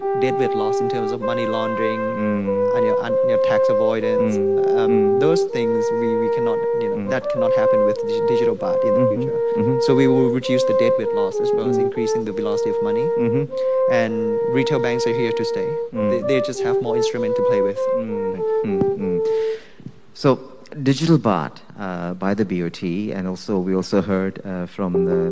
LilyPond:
\new Staff \with { instrumentName = "horn" } { \time 4/4 \tempo 4 = 98 g'2 c''2 | b'4 c''4. b'8 g'4~ | g'4 ais'2~ ais'8 c''16 d''16 | c''4 ais'4 c''4 ais'4~ |
ais'4 c''4 ais'8 gis'8 g'8 a'8 | ais'2 c''4 ais'4~ | ais'2 c''8 d''8 g'8 a'8 | b'4 c''8 ais'8 a'8 g'8 a'4 | }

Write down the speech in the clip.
deadweight loss in terms of money laundering, Mm. and your, and your tax avoidance. Mm. Um, Mm. Those things we, we cannot, you know, Mm. that cannot happen with dig- digital baht in the Mhm. future. Mhm. So we will reduce the deadweight loss as well as Mm. increasing the velocity of money. Mhm. And retail banks are here to stay. Mm. They, they just have more instrument to play with. Right. So digital baht uh, by the BOT, and also we also heard uh, from the,